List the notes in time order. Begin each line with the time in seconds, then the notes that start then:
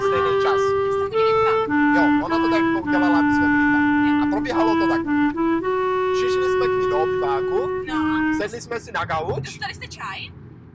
0.00 G4
1.11 A4
1.67 D4
2.26 E4
2.83 D4
4.50 E4
5.03 D4
5.33 E4
5.60 F#4
7.86 D#4